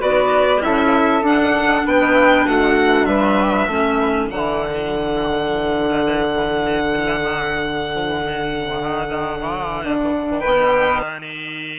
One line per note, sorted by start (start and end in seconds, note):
0.00 0.62 B3
0.00 0.60 F#4
0.00 0.61 B4
0.00 0.62 D5
0.60 1.22 C#4
0.60 1.21 E4
0.60 1.85 A4
0.60 1.23 E5
1.22 1.83 D4
1.22 3.68 D4
1.22 1.86 F#5
1.85 2.47 B3
1.85 2.46 B4
1.85 2.47 G5
2.46 3.05 A3
2.46 3.07 F#4
2.46 3.05 F#5
3.05 3.66 G3
3.05 3.68 B4
3.05 4.28 E5
3.66 4.28 A3
3.66 4.30 C#4
3.66 10.40 A4
4.30 9.82 D3
4.30 11.03 D4
4.30 10.39 F#5
9.82 10.44 D4
10.39 11.03 B3
10.39 11.01 B4
10.39 11.00 G5